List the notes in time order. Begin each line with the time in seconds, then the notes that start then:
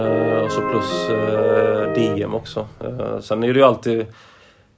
0.00 D#3 A#3 G4 D#5
0.45 G#3 C4 D#4 C5
0.66 G3
0.88 F3 G#4 D#5
1.32 A#3 D5
1.76 D#3 G4 D#5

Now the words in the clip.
och så plus DM också. Sen är det ju alltid